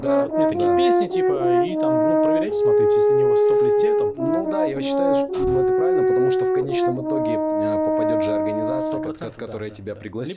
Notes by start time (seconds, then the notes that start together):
0.00 C#4
0.29 D#4
0.53 F4
1.09 F#4
1.39 F4
1.67 D#4
2.47 G#4
4.17 E4
4.43 D#4
4.74 C#4
5.28 F#4
6.67 F4
6.95 D#4